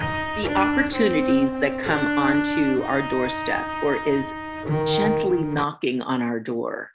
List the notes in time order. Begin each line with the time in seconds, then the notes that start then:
0.00 D#4
0.47 D4
0.92 C4
1.89 D4
2.79 D#4
4.68 D#3